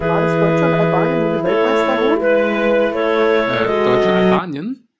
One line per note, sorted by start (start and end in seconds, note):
0.00 1.45 E3
0.00 3.66 E4
0.00 1.45 G#4
0.00 1.43 B4
1.43 2.21 A3
1.43 2.18 A4
1.43 2.16 C#5
2.19 2.91 G#3
2.19 2.92 B4
2.19 2.94 B4
2.91 3.64 A3
2.91 4.39 A4
2.91 3.65 C#5
3.65 4.02 G#3
3.65 4.39 F#4
3.65 4.38 D#5
4.04 4.39 F#3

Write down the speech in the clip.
war das Deutschland, Albanien, wo wir Weltmeister wohnen? Äh, Deutschland, Albanien?